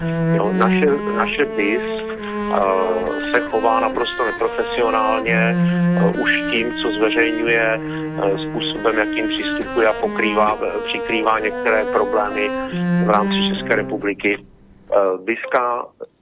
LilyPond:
\new Staff \with { instrumentName = "cello" } { \time 4/4 \tempo 4 = 137 e4 fis4 gis4 a4~ | a4 gis4 a4 d'4 | c'4 f'4 ais4 c'4 | f2 d'4 dis'4~ |
dis'4 dis2. | dis'4. d'8 c'8 ais8 gis4 | ais2 b2 | c'4 f4 g4 c4 | }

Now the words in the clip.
Jo, naše, naše BIS uh, se chová naprosto neprofesionálně, uh, už tím, co zveřejňuje, uh, způsobem, jakým přistupuje a pokrývá, přikrývá některé problémy v rámci České republiky. Uh, BISka